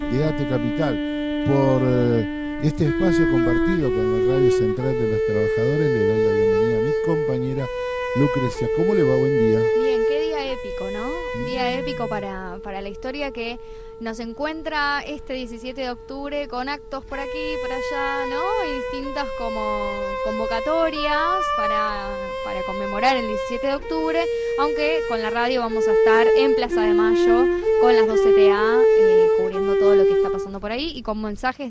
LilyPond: \new Staff \with { instrumentName = "viola" } { \time 4/4 \tempo 4 = 63 d'2. e'4 | fis'4 a'2. | b'4 a'2 b'4~ | b'4 a'2.~ |
a'2 b'2 | c''2 d''4 c''4~ | c''4 ais'2 a'4 | f'4 a'8 g'8 a'4 g'4 | }